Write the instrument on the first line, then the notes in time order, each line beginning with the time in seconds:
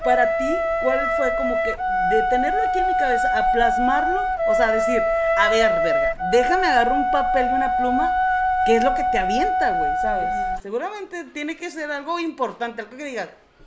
flute
0.00 E5
1.77 F#5
4.37 E5
6.17 F#5